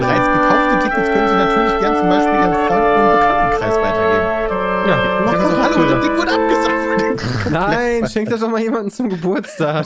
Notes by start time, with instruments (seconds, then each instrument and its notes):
0.00 bassoon B3, clarinet D4, oboe D5, flute G5
0.90 bassoon C#4, clarinet A4, oboe E5
1.80 bassoon D4, flute F#5
2.05 oboe D4
2.24 oboe D5
2.51 oboe C#5
2.68 bassoon D3, oboe D5, flute F5
3.58 bassoon A3, oboe C#5, flute E5
4.48 bassoon F#3, oboe C5, flute D5
5.37 bassoon G#3, clarinet E4, oboe B4
6.27 bassoon A3, oboe A4, flute C5